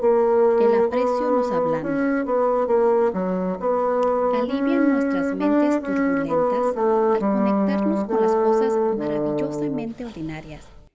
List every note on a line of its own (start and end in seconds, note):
0.00 0.89 A#3
0.89 1.79 B3
1.82 2.25 C#4
2.25 2.67 B3
2.67 3.11 A#3
3.13 3.57 F#3
3.59 4.46 B3
4.46 5.36 C#4
5.39 5.81 D4
5.81 6.26 C#4
6.27 6.72 B3
6.74 7.19 A3
7.19 8.07 G3
8.07 8.96 A3
8.96 9.85 D3